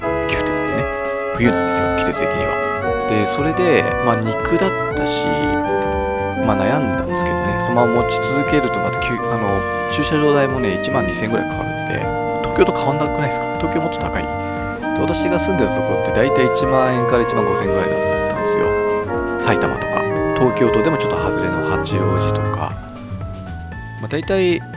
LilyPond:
<<
  \new Staff \with { instrumentName = "trumpet" } { \time 4/4 \tempo 4 = 85 e''2 fis''4 e''4 | fis''4 d''4 e''4 fis''4 | g''2 a''4 f''4~ | f''4 d''2 dis''4 |
g''4 f''2.~ | f''4 g''2 f''8 dis''8 | cis''4 dis''4 c''4 ais'4 | dis''8 cis''8 c''4 ais'4 gis'4 | }
  \new Staff \with { instrumentName = "horn" } { \time 4/4 b'4 cis''4 dis''4 cis''4~ | cis''4 b'4 a'2 | b'4 c''2.~ | c''4 ais'2.~ |
ais'1~ | ais'2 c''2 | ais'2 gis'4 f'4 | g'4 gis'4. g'8 dis'4 | }
  \new Staff \with { instrumentName = "trombone" } { \time 4/4 gis'2 a'4 gis'4 | fis'2 e'4 d'4~ | d'4 e'4 f'2~ | f'2. dis'4~ |
dis'4 d'2.~ | d'4 dis'2 f'4~ | f'4 dis'2 cis'8 c'8 | dis'2~ dis'8. cis'16 c'4 | }
  \new Staff \with { instrumentName = "tuba" } { \time 4/4 e'8 dis'8 cis'4 c'4 cis'4 | ais4 b4 cis'4 d'4 | g4 c'4 f4 a4~ | a4 ais4. gis8 g8 f8 |
dis4 ais2.~ | ais4 dis'8 d'8 c'8 ais8 a4 | ais8 gis8 g4 gis4 ais8 gis8 | g8 dis8 gis4 dis4 gis,4 | }
>>